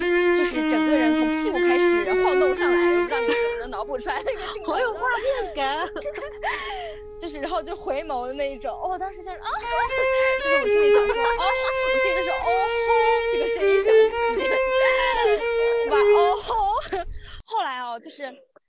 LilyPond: \new Staff \with { instrumentName = "violin" } { \time 4/4 \tempo 4 = 117 f'4 dis'2 f'4 | fis'4 f'4 ais'4 gis'4~ | gis'1~ | gis'1~ |
gis'2~ gis'8. ais'8 c''8.~ | c''16 cis''8 gis'4 ais'8 c''4.~ c''16~ | c''16 ais'2~ ais'16 g'8 a'8 ais'8 | c''4. ais'16 gis'16 ais'4 gis'4 | }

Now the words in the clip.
就是整个人从屁股开始晃动上来。我不知道你们能不能脑补出来那个镜头，好有画面感。就是然后就回眸的那一种。我当时就是啊，就是我心里想说哦，我心里就是哦吼，这个声音响起，哇哦吼。后来哦，就是。